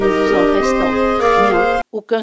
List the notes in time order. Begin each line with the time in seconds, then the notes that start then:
0.00 D#4 G4 A#4 D#5
0.32 D4
0.58 C4 C5
0.88 G#4
1.19 A#3 D5 F5
1.52 C5